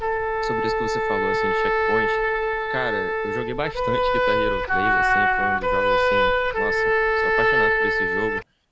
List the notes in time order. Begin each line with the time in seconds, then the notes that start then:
0.00 A4
3.74 B4
4.67 F#4
5.62 B4
6.54 A4